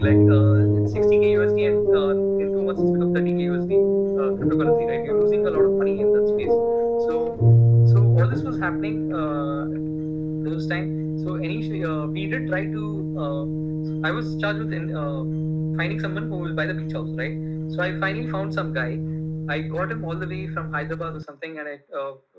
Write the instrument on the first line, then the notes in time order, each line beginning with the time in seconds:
tuba
0.00 G#2
0.94 G#3
1.84 G3
2.77 F3
3.68 G3
4.41 D#3
4.64 A#3
5.07 G#3
5.55 G3
5.96 G#3
6.46 A#3
7.39 A#2
8.32 D#3